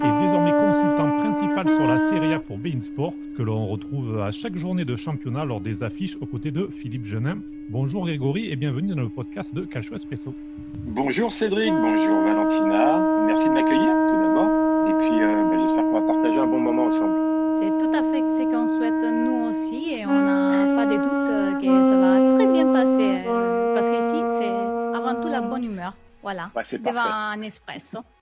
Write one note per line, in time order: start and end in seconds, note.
0.00 1.60 D4
1.63 2.39 D#4
2.39 11.59 D4
11.60 20.00 D#4
20.02 21.62 C#4
21.62 23.21 C4
23.21 25.61 A#3